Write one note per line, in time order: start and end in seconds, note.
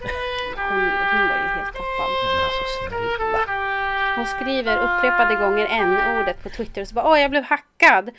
0.00 0.56 B4
0.56 1.71 G4
1.74 2.89 C5
2.91 3.18 A#4
3.18 3.46 A4
3.46 4.62 G4
4.65 5.77 F4
5.77 6.35 G4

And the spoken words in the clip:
Hon, hon var ju helt tappad. Ja men alltså snälla. Hon skriver upprepade gånger n-ordet på Twitter och så bara åh jag blev hackad.